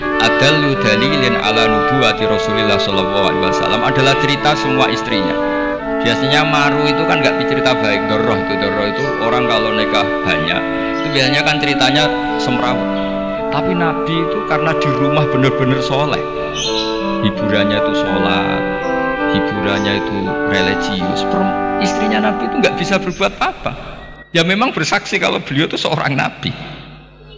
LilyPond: <<
  \new Staff \with { instrumentName = "flute" } { \time 4/4 \tempo 4 = 83 d''4. e''8 fis''4 e''4 | d''2 cis''4 d''4 | e''1~ | e''8 d''2 e''4 fis''8~ |
fis''4. e''4. d''4~ | d''2. cis''4 | d''4 b'4 c''8 b'8 a'4~ | a'4 g'2. | }
  \new Staff \with { instrumentName = "oboe" } { \time 4/4 a'4 b'8 cis''8 d''4 cis''4 | a'2.~ a'8 gis'8 | a'1~ | a'1~ |
a'8 b'2 a'4.~ | a'1~ | a'4 g'2. | fis'4 d'2. | }
  \new Staff \with { instrumentName = "clarinet" } { \time 4/4 fis'4 g'4 a'4. g'8 | fis'2 e'4 d'4 | cis'1~ | cis'8 fis'2 e'4 d'8~ |
d'2~ d'8 cis'4 fis'8~ | fis'2. e'4 | d'2 c'8 d'8 e'4 | d'8 c'8 b2. | }
  \new Staff \with { instrumentName = "bassoon" } { \time 4/4 d'4 g4 d4 a4 | d2 a4 b4 | a1~ | a8 d4 d'4 cis'4 d'8 |
cis'8 b8 a8 g4 a4 d8~ | d2. a8 g8 | fis8 d8 g8 fis8 e8 d8 c4 | d4 g,2. | }
>>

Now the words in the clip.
adallu dalilin ala nubuwati Rasulullah sallallahu alaihi wasallam adalah cerita semua istrinya. Biasanya maru itu kan nggak cerita baik, doroh itu doroh itu orang kalau nikah banyak itu biasanya kan ceritanya semrawut. Tapi Nabi itu karena di rumah benar-benar soleh. Hiburannya itu sholat hiburannya itu religius. Istrinya Nabi itu nggak bisa berbuat apa-apa. Ya memang bersaksi kalau beliau itu seorang Nabi.